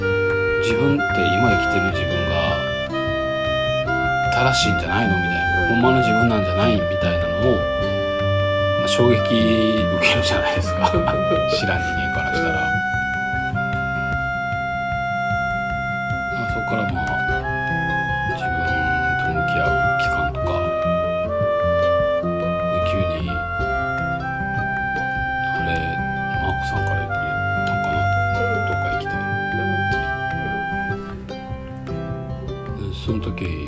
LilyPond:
\new Staff \with { instrumentName = "clarinet" } { \time 4/4 \tempo 4 = 62 ais'4 f''4 d''4 dis''4 | f''4 g''4 f''8 dis''8 d''4~ | d''2. dis''4 | fis''2 f''2~ |
f''4. fis''8 gis''4 fis''4 | f''4 dis''4 d''4 dis''4 | f''4 g''2. | f''2 g''2 | }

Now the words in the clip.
自分って今生きてる自分が正しいんじゃないの？みたいな、うん。ほんまの自分なんじゃないみたいなのを、まあ、衝撃受けるじゃないですか。知らん人間からしたら、こからまあ自分と向き合う期間とかで急にあれマーコさんから言ったんかな？どっか行きたい。うん。でその時、